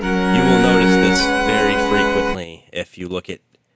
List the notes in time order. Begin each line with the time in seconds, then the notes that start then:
0.00 F#3 C#4 A#4 F#5
1.17 G#3 B4